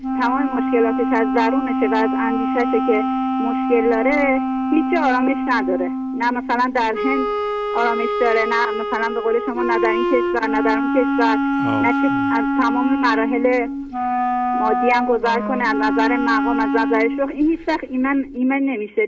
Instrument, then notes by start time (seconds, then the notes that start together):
clarinet
0.00 C4
6.92 G#4
9.54 F4
10.39 C#4
13.90 B3
15.19 G#3
15.63 C#4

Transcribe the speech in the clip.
تمام مشکلاتش از درونشه و از اندیششه که مشکل داره هیچ آرامش نداره. نه مثلا در هند آرامش داره نه مثلا به قول شما نه در این کشور نه در اون کشور نه چه از تمام مراحل مادی هم گذر کنه از نظر مقام از نظر شوخ. این هیچ وقت ایمن, ایمن نمیشه.